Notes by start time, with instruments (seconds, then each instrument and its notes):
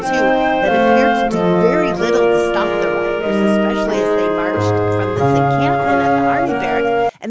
0.00 double bass C4, horn D#4, clarinet C5, flute G5
0.66 double bass A3, horn C4, flute F5
1.30 double bass F3, horn F4, clarinet A4, flute D#5
1.96 double bass A#3, clarinet A#4, flute D5
2.59 double bass G#3
3.21 double bass G3, horn D#4, flute D#5
3.90 double bass G#3, clarinet G#4, flute C5
4.56 double bass G#2
5.17 double bass C#3, horn C#4, flute F5
5.84 double bass C#4
6.47 double bass A#3, clarinet A#4, flute F#5
6.82 flute F5